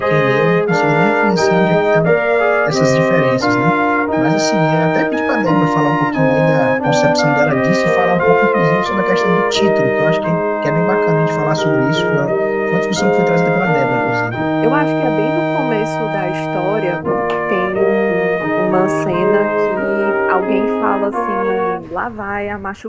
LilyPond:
<<
  \new Staff \with { instrumentName = "trumpet" } { \time 4/4 \tempo 4 = 88 dis''4 f''4 g''4 f''4 | dis''4 f''4 g''4. gis''8 | ais''4 gis''4 g''8 f''8 dis''4 | f''8 dis''8 d''4 dis''4 c''4~ |
c''4 ais'4 dis''4 f''4~ | f''4 g''2.~ | g''4 d''4 dis''4. cis''8 | c''4 ais'4 gis'4 cis''4 | }
  \new Staff \with { instrumentName = "horn" } { \time 4/4 c''4 ais'4. dis''8 d''4 | c''4 ais'2.~ | ais'4 c''4 d''4 c''4~ | c''4 ais'2 gis'4~ |
gis'4 g'8 gis'8 ais'4 c''4 | ais'1~ | ais'2. gis'8 g'8 | gis'4 g'4 gis'4 ais'4 | }
  \new Staff \with { instrumentName = "trombone" } { \time 4/4 gis'4 d'4 dis'4 ais'8 gis'8 | g'4 f'4 dis'2 | f'4 dis'4 d'4 g'4 | f'2 dis'2~ |
dis'1 | d'4 dis'2.~ | dis'4 f'4 ais4 dis'4~ | dis'2. f'8 fis'8 | }
  \new Staff \with { instrumentName = "tuba" } { \time 4/4 gis2 g8 gis8 ais4 | c'4 d'4 dis'2 | d'4 c'4 b4 c'8 ais8 | a4 ais8 gis8 g4 gis4~ |
gis4 dis8 f8 g4 gis4 | ais4 dis2.~ | dis4 ais4 g8 f8 dis4 | gis4 cis'4 c'4 ais4 | }
>>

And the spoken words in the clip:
quem leu não consiga nem reconhecer onde é que estão essas diferenças, né? Mas assim, é até pedir para a Débora falar um pouquinho aí da concepção dela disso e falar um pouco, inclusive, sobre a questão do título, que eu acho que é, que é bem bacana a gente falar sobre isso. Foi, foi uma discussão que foi trazida pela Débora, inclusive. Eu acho que é bem no começo da história, tem um, uma cena que alguém fala assim, lá vai a macho